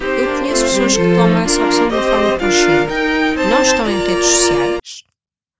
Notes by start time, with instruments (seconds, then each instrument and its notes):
0.00 cello C4, viola D#4, violin G4 C5
0.24 cello A#3, viola D4
0.48 cello A3, viola C4, violin F4
0.72 cello G3, violin G4
0.92 cello F3, viola F4, violin A4
1.22 viola D#4
1.44 cello A#3, viola D4, violin F4 A#4
1.89 cello C4, viola G4, violin C5 D#5
2.39 cello D4, viola F4, violin A#4 F5
2.85 viola D#4, cello D#4, violin G5
3.34 cello C4, violin C5 A5
3.83 cello A#3, viola F4, violin D5 A#5